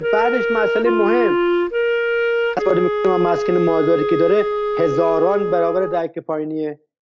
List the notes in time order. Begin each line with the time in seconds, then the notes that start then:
0.00 A#4
0.84 F4
1.70 A#4
2.56 G#4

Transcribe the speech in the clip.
بعدش مسئله مهم. استفاده می‌کنه و مسکن مازاری که داره هزاران برابر درک پایینیه.